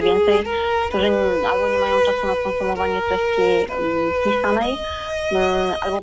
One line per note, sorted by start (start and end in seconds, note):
0.00 0.44 G#4
0.44 0.90 A#4
0.90 2.74 B4
2.74 3.67 A#4
3.68 4.60 B4
4.60 5.99 D#5